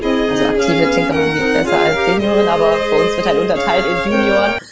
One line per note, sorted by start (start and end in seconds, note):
0.00 0.54 C4
0.00 0.26 E4
0.00 1.09 G#4
0.00 0.56 D#5
0.26 0.53 D#4
0.54 0.81 C#4
0.54 1.36 C#4
0.54 1.12 F5
0.82 1.09 B3
1.09 1.37 A#3
1.09 1.64 A#4
1.09 1.65 F#5
1.37 1.63 C4
1.37 1.62 D#4
1.62 2.17 C#4
1.62 1.90 F4
1.62 1.91 G#4
1.62 2.18 F5
1.91 2.21 G4
1.91 2.18 A#4
2.18 3.53 G#3
2.18 4.08 G#4
2.18 3.53 C5
2.18 3.53 D#5
3.53 4.09 C#4
3.53 4.58 C#5
3.53 4.09 F5
4.08 4.34 C4
4.08 4.58 A#4
4.08 4.58 G5
4.34 4.58 A#3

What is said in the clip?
Also Aktive klingt doch irgendwie besser als Seniorin, aber bei uns wird halt unterteilt in Junioren